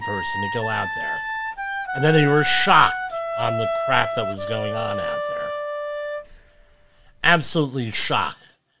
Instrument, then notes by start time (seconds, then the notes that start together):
clarinet
0.00 A#5
0.61 A5
1.56 G5
1.86 F#5
3.10 E5
4.36 D5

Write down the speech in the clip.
person to go out there and then they were shocked on the crap that was going on out there. Absolutely shocked.